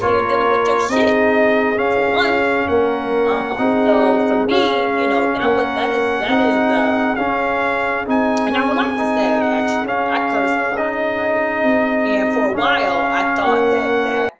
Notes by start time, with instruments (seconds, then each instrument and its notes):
0.00 tuba A#3, trombone F4, horn A#4, trumpet C#5
0.88 tuba C4, trombone D#4, horn G#4, trumpet D#5
1.76 trombone C#4, tuba C#4, trumpet F5
2.68 tuba A#3, horn A#4, trumpet F#5
3.57 tuba C4, trombone D#4, horn G#4
4.47 tuba C#4, trombone C#4, trumpet F5
5.38 tuba A#3, horn A#4, trumpet F#5
6.26 tuba C4, trombone D#4, horn G#4
7.15 tuba C#4, trombone C#4, trumpet F5
8.06 tuba C4, trombone D#4, trumpet G#5
8.50 trombone C#4
8.97 trombone D#4
9.41 trumpet F#5
9.84 tuba C#4, trombone C#4, trumpet F5
10.76 trombone D#4, trumpet D#5
11.63 tuba C4
12.51 trombone C#4, tuba C#4, trumpet F5
13.43 tuba A#3, horn A#4, trumpet F#5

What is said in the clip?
here dealing with your shit. For one. Mm-hmm. Um, so for me, you know, that was that is that is um and I would like to say, actually, I curse a lot, right? And for a while, I thought that that